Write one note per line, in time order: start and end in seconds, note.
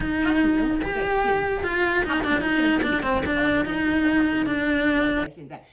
0.00 0.80 D#4
0.82 1.63 G4
1.63 2.04 F4
2.04 2.24 D#4
2.24 2.40 D4
2.40 2.81 D#4
2.82 3.02 D4
3.02 3.22 C4
3.25 3.65 D4
3.65 4.46 D#4
4.46 5.26 D4